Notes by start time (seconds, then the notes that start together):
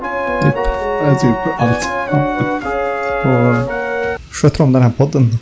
0.00 C#4 F4 C#5 G#5
0.26 B3
0.54 A#3 F#4 A#5
0.78 G#3
1.06 F#3
1.58 B3 D5 G#5
1.81 C#4 F4 C#5
2.07 D4 F#4 F#5
2.34 B4
2.60 C#4 G#4 C#5 F5
3.66 A#3 A#4 F#5